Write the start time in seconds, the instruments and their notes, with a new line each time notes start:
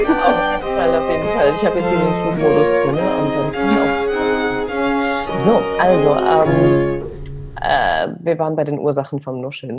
0.00 saxophone D4, viola D5, violin G5
0.07 double bass B3
0.60 double bass C4, saxophone G4, viola C5, violin D#5
1.19 double bass G#3, saxophone G#4
1.77 double bass F3, saxophone A4, violin F5
2.06 violin D#5
2.35 double bass A#3, saxophone F4, viola A#4, violin C#5
2.92 double bass C4, saxophone D#4, viola G#4, violin D#5
3.52 saxophone C#4, double bass C#4, violin F5
4.07 double bass C4, saxophone D#4, violin F#5
4.68 double bass C#4, saxophone C#4, violin F5
5.26 double bass F#3, viola A#4, violin D#5
5.82 double bass G#3, saxophone C4, viola G#4
6.14 viola F#4
6.44 double bass C#3, saxophone G#3, viola F4, violin C#5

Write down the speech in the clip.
auf jeden Fall, auf jeden Fall. Ich habe jetzt hier den Flugmodus drin und dann kann auch mehr anrufen. So, also ähm, äh, wir waren bei den Ursachen vom Nuscheln.